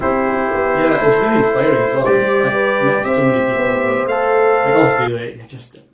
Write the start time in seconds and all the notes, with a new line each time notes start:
0.00 C4 E4 G4 C5
0.53 B3
1.00 A3 A4
1.54 C5
2.02 G3 G4 D5
2.53 B4
3.04 C4 C5 E5
3.56 B3
4.06 A3 A4 F5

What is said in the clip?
really cool. Yeah, it's really inspiring as well Yeah. because I've met so many people that, like, obviously, like, just